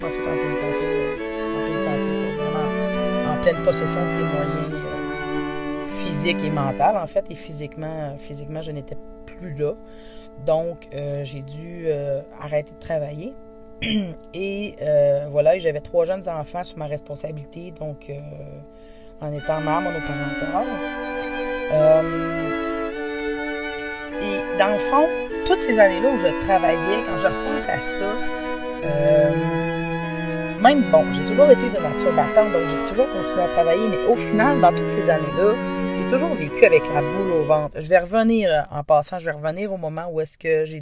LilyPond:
<<
  \new Staff \with { instrumentName = "violin" } { \time 4/4 \tempo 4 = 51 b'4 cis''4 d''4 e''4 | fis''4 e''2.~ | e''1~ | e''1~ |
e''8 fis''4 g''4 e''4 fis''8~ | fis''8 gis''4 a''4 gis''8 fis''4~ | fis''8 gis''4. fis''4 e''4 | dis''4 cis''2 b'4 | }
  \new Staff \with { instrumentName = "violin" } { \time 4/4 fis'8 gis'8 a'2 g'4 | fis'4 b'4 a'2~ | a'1~ | a'1~ |
a'4. b'4. a'4~ | a'8 b'4 a'8 b'8 cis''4 b'8~ | b'2~ b'8 ais'8 gis'4 | fis'4 gis'4 ais'4 fis'4 | }
  \new Staff \with { instrumentName = "viola" } { \time 4/4 d'4 e'4 a8 b8 cis'4 | d'2 cis'2~ | cis'1~ | cis'1~ |
cis'8 d'2 e'4 d'8~ | d'4. e'2 dis'8~ | dis'8 e'4 dis'8 cis'4 b8 cis'8 | dis'8 fis'8 e'8 dis'8 cis'4 dis'4 | }
  \new Staff \with { instrumentName = "cello" } { \time 4/4 b4 a8 g8 fis4 e4 | d4 g4 a2~ | a1~ | a1~ |
a8 d'8 cis'8 b4 cis'4 d'8~ | d'8 b4 cis'4 b8 a8 b8~ | b8 e4. fis4 gis8 ais8 | b4 e4 fis4 b,4 | }
>>